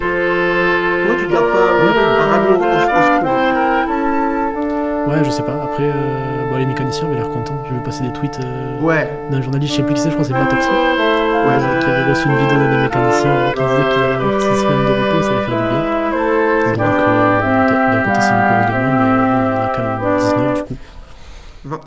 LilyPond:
<<
  \new Staff \with { instrumentName = "flute" } { \time 4/4 \tempo 4 = 93 c''2 d''4 e''4 | f''4 g''4 a''4 f''4~ | f''1~ | f''1 |
g''4 e''8 f''8 g''2 | f''4 e''4 d''2 | e''4 c''4 d''4 e''4 | f''4 e''2 d''4 | }
  \new Staff \with { instrumentName = "oboe" } { \time 4/4 a'2 ais'2 | c''8 d''8 c''8 ais'8 a'2~ | a'1~ | a'1 |
c''2 b'4 c''8 b'8 | a'8 b'8 c''4 b'2~ | b'4 a'4 g'2~ | g'1 | }
  \new Staff \with { instrumentName = "clarinet" } { \time 4/4 f'2. g'4 | f'8 d'8 e'2 d'4~ | d'1~ | d'1 |
e'1 | f'4 g'2. | e'2 d'4 c'4 | b4 c'2 d'4 | }
  \new Staff \with { instrumentName = "bassoon" } { \time 4/4 f2 ais4 a8 g8 | a8 b8 c'4 cis'4 d'4~ | d'4 d2.~ | d2. d'4 |
c'8 b8 a4 e4 a4 | d4 c4 g2 | gis4 a4 b4 c'4 | g4 c'2 b4 | }
>>